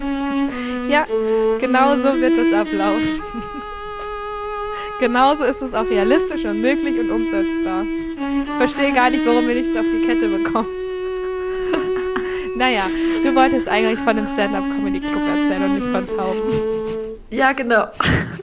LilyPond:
\new Staff \with { instrumentName = "viola" } { \time 4/4 \tempo 4 = 112 cis'4 b4 a4 b4 | e'4 dis'4 gis'2~ | gis'2~ gis'8. fis'4 e'16~ | e'2.~ e'16 cis'8 d'16~ |
d'16 cis'8 dis'4 e'2 fis'16~ | fis'1 | e'4. fis'8 cis'2 | d'4 cis'8 b8 a2 | }